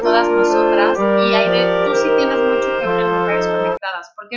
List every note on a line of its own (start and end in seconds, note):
0.00 0.47 A#3
0.00 0.94 D4
0.00 0.96 F4
0.00 0.50 A#4
0.48 0.95 A3
0.48 0.96 C5
0.94 1.43 G3
0.94 2.82 G4
0.94 2.84 A#4
0.94 1.89 D5
1.43 1.90 F3
1.89 2.84 D#3
1.89 3.77 C5
2.84 3.77 F3
2.84 3.30 F4
2.84 3.77 A4
3.30 3.77 D#4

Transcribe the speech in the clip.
todas nosotras y hay de, tú sí tienes mucho que ver en Mujeres Conectadas, porque